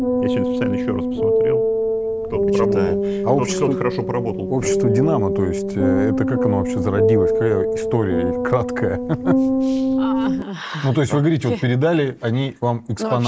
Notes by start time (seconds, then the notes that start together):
0.00 B3
1.16 A3
2.32 G3
3.46 F#3
4.62 G3
5.78 C4
6.34 B3
6.94 A3
8.09 B3
9.23 C4